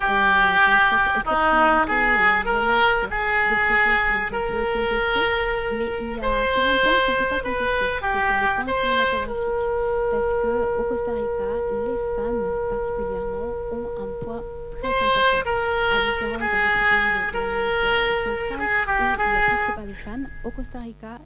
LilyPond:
\new Staff \with { instrumentName = "oboe" } { \time 4/4 \tempo 4 = 97 g'2 dis'4 gis'4 | ais'4 gis'2 ais'4~ | ais'2 c''2 | b'4 g'4 c''4 ais'4~ |
ais'1~ | ais'1 | c''4 ais'4. gis'4. | ais'2 gis'8 g'8 gis'4 | }